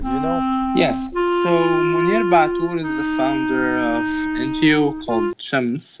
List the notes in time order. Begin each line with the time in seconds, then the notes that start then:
0.02 C4
1.12 F4
2.80 D#4
5.06 F4